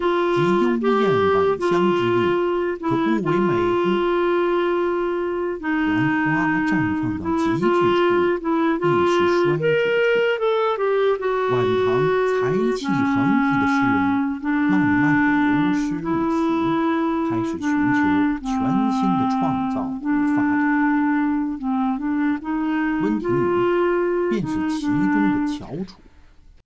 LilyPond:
\new Staff \with { instrumentName = "clarinet" } { \time 4/4 \tempo 4 = 75 f'4 g'4 f'4. e'8 | f'2. dis'4~ | dis'4 e'8 f'4 e'8 f'4 | ais'4 a'8 g'8 fis'2 |
cis'2 d'2 | e'2 d'4 c'4~ | c'4 d'2 c'8 d'8 | dis'4 f'4. dis'8 d'4 | }